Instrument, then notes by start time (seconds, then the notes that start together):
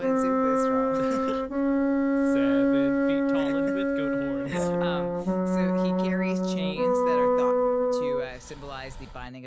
bassoon
0.00 C4
1.49 C#4
4.51 F3
5.25 F#3
6.75 B3